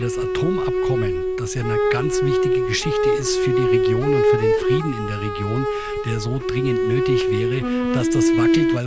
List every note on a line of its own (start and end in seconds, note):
0.00 1.59 F#4
1.61 1.98 G#4
1.98 2.78 F#4
2.81 3.21 G#4
3.21 4.01 F#4
4.01 4.40 G#4
4.40 4.60 A4
4.60 4.79 F#4
4.79 6.39 G#4
6.40 7.60 F#4
7.61 8.00 B3
8.00 8.77 E4